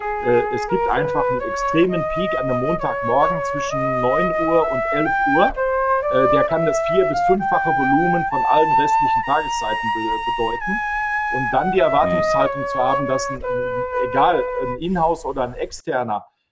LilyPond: \new Staff \with { instrumentName = "flute" } { \time 4/4 \tempo 4 = 130 gis'4. ais'8 b'4 cis''4 | dis''2 cis''2 | dis''2 e''4 g''4 | c''4 d''4 e''4. f''8 |
g''2 a''2 | ais''2. gis''4~ | gis''4 fis''8 e''8 dis''4 cis''4~ | cis''4 b'2. | }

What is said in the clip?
äh, es gibt einfach einen extremen Peak an einem Montagmorgen zwischen 9 Uhr und 11 Uhr. Äh, der kann das vier- bis fünffache Volumen von allen restlichen Tageszeiten be bedeuten. Und dann die Erwartungshaltung mhm. zu haben, dass ein, egal, ein Inhouse oder ein externer